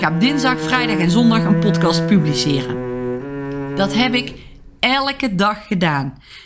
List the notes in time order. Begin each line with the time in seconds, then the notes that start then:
0.00 D#3
1.08 E3
2.15 B2
3.20 C#3